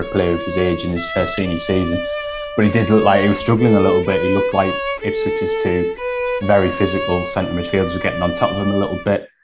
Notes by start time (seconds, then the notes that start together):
0.01 C#5
0.95 E5
1.44 D5
2.61 C#5
3.58 A4
4.05 B4
4.51 C#5
5.00 A4
5.97 B4
6.40 C#5
7.39 D5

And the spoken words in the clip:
a player of his age in his first senior season. But he did look like he was struggling a little bit. He looked like Ipswich's two very physical centre midfielders were getting on top of him a little bit.